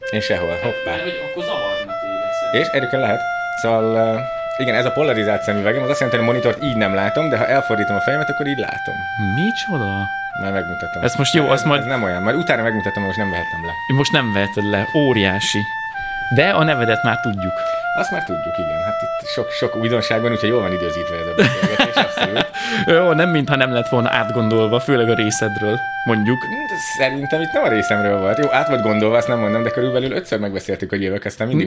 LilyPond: \new Staff \with { instrumentName = "clarinet" } { \time 4/4 \tempo 4 = 64 c''4. d''8 e''4 f''4 | e''2 d''4 e''4 | f''4 g''2 f''4~ | f''4. a''4 ais''4 a''8~ |
a''4 g''8 f''4 e''8 f''16 g''16 e''8~ | e''8 d''2.~ d''8 | g''8 f''8 e''4. f''8 g''4 | a''4 g''8 f''8 e''4 d''4 | }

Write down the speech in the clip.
Én sehol. Hoppá. Mert hogy akkor zavarna téged szerintem. És erőken lehet. Szóval igen, ez a polarizált szemüvegem, az azt jelenti, hogy a monitort így nem látom, de ha elfordítom a fejemet, akkor így látom. Micsoda? Már megmutatom. Ez most jó, ez, azt majd- Ez nem olyan. Majd utána megmutatom, most nem vehetem le. Most nem veheted le, óriási. De a nevedet már tudjuk. Azt már tudjuk, igen. Hát itt sok, sok újdonság van, úgyhogy jól van időzítve ez a beszélgetés, abszolút. Jó, nem mintha nem lett volna átgondolva, főleg a részedről, mondjuk. De Szerintem itt nem a részemről volt. Jó, át volt gondolva, azt nem mondom, de körülbelül ötször megbeszéltük, hogy jövök, aztán mindig